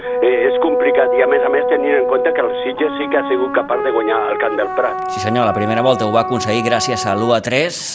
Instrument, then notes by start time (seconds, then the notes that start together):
trombone
0.00 B3
2.79 C#4
3.70 G#4
4.59 F#4